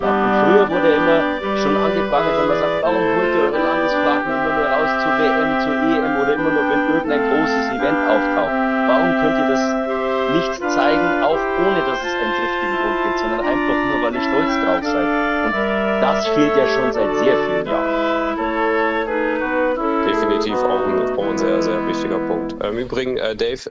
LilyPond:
<<
  \new Staff \with { instrumentName = "clarinet" } { \time 4/4 \tempo 4 = 85 g'4 d''2 e''8 d''8 | c''4 d''4 e''2~ | e''8 f''8 g''4 f''2 | e''2. f''4 |
g''4 a''2 ais''4 | a''8 g''8 f''4 e''2 | d''4 e''4 cis''4 b'4 | a'8 gis'8 fis'4 e'2 | }
  \new Staff \with { instrumentName = "oboe" } { \time 4/4 d'4 g'4 b'2 | a'4 g'2.~ | g'2 a'4 g'4~ | g'2 c''4 b'4 |
c''2. d''4 | e''4 d''2 cis''4 | a'4 b'4 a'4 gis'8 fis'8 | e'4 dis'4 b2 | }
  \new Staff \with { instrumentName = "clarinet" } { \time 4/4 b4 d'4 g'4 gis'4 | e'8 f'8 e'8 d'8 c'2~ | c'4 d'4 c'4 d'4 | c'2 g'4 f'4 |
g'4 f'2. | e'4 a'4 ais'4 a'8 g'8 | fis'4 e'2 dis'4 | e'4 b8 a8 gis2 | }
  \new Staff \with { instrumentName = "bassoon" } { \time 4/4 g4 b4 g4 e4 | a4 b4 c'2~ | c'4 b4 a4 b4 | c'2. d'4 |
e'4 f'4 e'4 d'4 | cis'4 d'4 g4 a4 | d4 gis4 a4. b8 | cis'8 a8 b8 b,8 e2 | }
>>